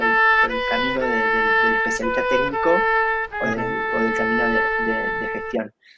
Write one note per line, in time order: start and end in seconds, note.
0.00 0.48 A4
0.48 0.99 B4
0.99 2.00 A4
2.01 2.51 B4
2.51 3.27 A4
3.31 3.56 G#4
3.56 5.55 A4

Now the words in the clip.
el, por el camino del especialista técnico o, del, o del, camino de, de, gestión.